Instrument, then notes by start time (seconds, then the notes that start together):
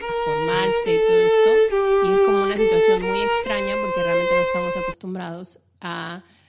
violin
0.00 A#4
0.85 A4
1.70 G4
2.57 A4
3.01 A#4
3.43 C5